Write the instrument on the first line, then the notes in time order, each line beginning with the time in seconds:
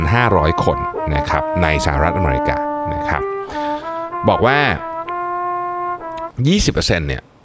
trombone
0.00 F4
0.96 D#4
1.11 D4
1.28 D#4
1.90 D4
3.16 G4
3.51 D4
3.81 E4
4.11 F4
4.44 G4
4.76 E4
5.06 F4
5.99 E4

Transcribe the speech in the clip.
1,500 คน นะครับในสหรัฐอเมริกานะครับบอกว่า 20%เนี่ย